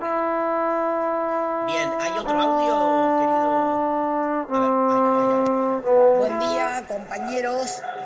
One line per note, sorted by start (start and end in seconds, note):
0.00 2.24 E4
2.26 4.48 D4
4.48 5.82 C4
5.82 6.27 B3
6.28 6.72 E4